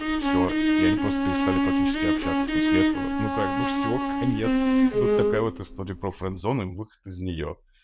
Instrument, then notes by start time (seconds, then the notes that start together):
viola
0.00 D#4
0.21 C#4
0.49 D#4
0.97 C#4
1.93 D#4
2.22 C#4
2.48 D#4
2.93 C#4
4.43 C4
4.91 G#3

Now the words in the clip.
Все, и они просто перестали практически общаться после этого. Ну, как бы все, конец. Вот такая вот история про френд-зону и выход из нее.